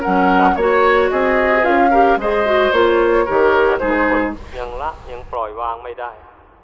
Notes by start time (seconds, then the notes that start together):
0.00 F#3 C#4 A#4 F#5
0.55 A#3 F#4 C#5
1.10 C4 G#4 D#5
1.61 C#4 F4 F5
1.90 G4 A#4
2.16 G#3 G#4 C5 D#5
2.45 F#4
2.71 A#3 F4 C#5
3.25 D#3 G4 A#4
3.78 G#3 D#4 G#4 C5